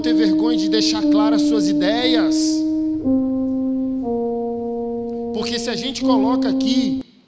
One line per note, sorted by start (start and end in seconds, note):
0.00 1.00 D#4
1.00 1.98 D4
1.98 2.98 D#4
3.03 4.02 C4
4.02 6.00 A#3
6.00 7.00 C4